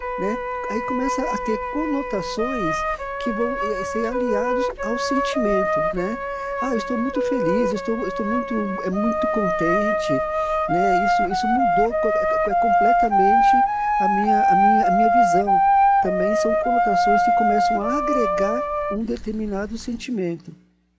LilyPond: \new Staff \with { instrumentName = "flute" } { \time 4/4 \tempo 4 = 101 b'1 | dis''4 cis''2 b'4 | cis''4 dis''4 cis''2 | b'4 cis''2 dis''4~ |
dis''2 f''4 fis''8 f''8 | dis''4 f''4 g''4 gis''4 | g''4 f''4 g''4 dis''4 | f''2 d''2 | }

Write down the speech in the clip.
Né? Aí começa a ter conotações que vão eh, ser aliados ao sentimento. Né? ah, eu estou muito feliz, eu estou, estou muito, é muito contente, né? Isso, isso mudou é, é completamente a minha, a minha, a minha visão. Também são conotações que começam a agregar um determinado sentimento.